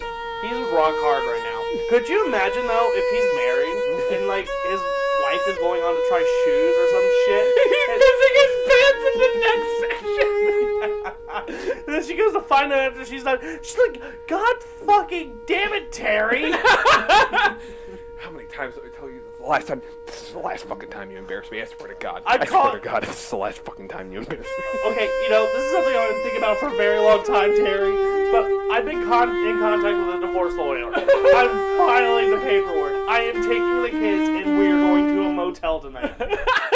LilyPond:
\new Staff \with { instrumentName = "violin" } { \time 4/4 \tempo 4 = 54 ais'2 b'2 | cis''4 b'2. | ais'4 gis'4 ais'2~ | ais'1~ |
ais'1~ | ais'2 c''2 | ais'8 gis'8 g'4 f'2 | g'2 f'8 dis'8 d'4 | }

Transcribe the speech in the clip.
He's rock hard right now. Could you imagine though if he's married and like his wife is going on to try shoes or some shit? He's and, pissing his pants in the next section. and then she goes to find out after she's done. She's like, God fucking damn it, Terry! How many times did I tell you this is the last time? This is the last fucking time you embarrass me. I swear to God. I I, call- swear to God, this is the last fucking time you embarrass me. Okay, you know, this is something I've been thinking about for a very long time, Terry. But I've been con- in contact with a divorce lawyer. I'm filing the paperwork. I am taking the kids, and we are going to a motel tonight.